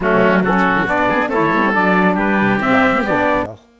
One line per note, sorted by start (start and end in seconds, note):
0.00 0.86 F#3
0.00 0.45 A3
0.00 0.42 C#4
0.00 0.44 F#4
0.42 0.86 C#4
0.42 1.08 F#4
0.42 0.88 A4
0.86 1.28 B3
0.86 1.30 D4
0.86 1.32 D5
1.08 1.29 G#4
1.28 1.50 A3
1.28 1.72 E4
1.28 2.14 A4
1.28 1.74 C#5
1.55 1.76 G3
1.72 2.16 F#3
1.72 2.59 D4
1.72 2.18 D5
2.14 2.60 G3
2.14 3.44 G4
2.14 2.61 B4
2.59 3.03 C4
2.59 3.04 E5
3.03 3.46 B3
3.03 3.46 D4
3.03 3.46 D5